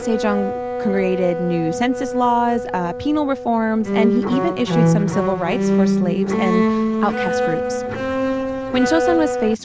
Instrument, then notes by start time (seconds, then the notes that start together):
double bass
0.00 B3
3.84 G3
4.30 F#3
4.70 E3
5.11 F#3
5.50 G3
6.32 A3
7.12 B3
7.94 C4
8.76 B3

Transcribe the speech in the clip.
Sejong created new census laws, uh, penal reforms, and he even issued some civil rights for slaves and outcast groups. When Chosun was faced